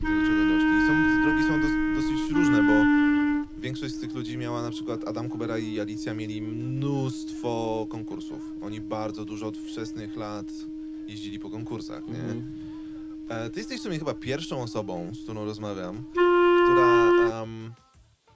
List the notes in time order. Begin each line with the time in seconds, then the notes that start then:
0.02 D#4
2.31 D4
3.44 D#4
16.14 F4